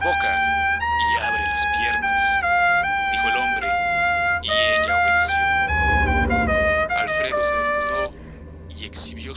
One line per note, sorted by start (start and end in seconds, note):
0.00 0.79 G5
0.79 1.20 A#5
1.21 2.02 G#5
2.02 2.42 G5
2.42 2.83 F5
2.83 3.61 G5
3.61 4.42 F5
4.47 4.87 D#5
4.87 5.27 F5
5.28 5.67 G5
5.67 6.06 G#5
6.06 6.27 G5
6.29 6.47 F5
6.47 6.87 D#5
6.89 7.07 F5
7.07 7.27 D#5
7.30 8.12 D5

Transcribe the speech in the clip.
boca y abre las piernas, dijo el hombre, y ella obedeció. Alfredo se desnudó y exhibió